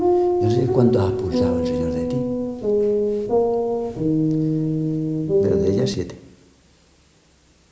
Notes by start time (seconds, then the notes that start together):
0.00 F4
0.67 F#4
1.31 B3
2.62 G#3
3.28 A#3
3.97 D#3
5.28 G3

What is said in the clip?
No sé cuántos ha expulsado el Señor de ti, pero de ella siete.